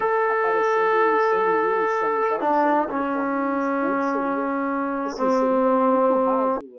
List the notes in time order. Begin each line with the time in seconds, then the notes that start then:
0.00 A4
2.40 D4
2.89 C#4
5.16 C4